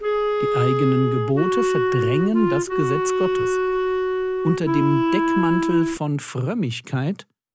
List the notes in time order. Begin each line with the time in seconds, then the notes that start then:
0.00 G#4
1.34 F#4
2.31 F4
2.66 F#4
4.63 E4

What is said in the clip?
Die eigenen Gebote verdrängen das Gesetz Gottes. Unter dem Deckmantel von Frömmigkeit